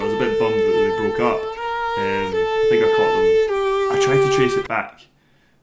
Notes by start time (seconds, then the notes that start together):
0.00 A4
1.56 A#4
2.32 A4
3.48 G4